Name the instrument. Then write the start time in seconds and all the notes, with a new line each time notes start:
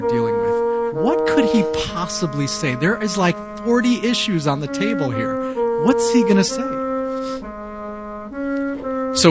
bassoon
0.00 A#3
0.92 D#3
1.86 G#3
4.63 C#4
5.10 C4
5.54 A#3
6.47 C4
7.41 G#3
8.30 C#4
8.82 C4